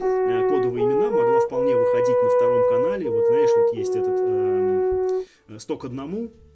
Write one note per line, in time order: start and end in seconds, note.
0.00 0.74 F#4
0.76 1.10 G#4
1.10 1.47 A#4
1.52 3.02 B4
3.02 3.75 A#4
3.75 5.25 F#4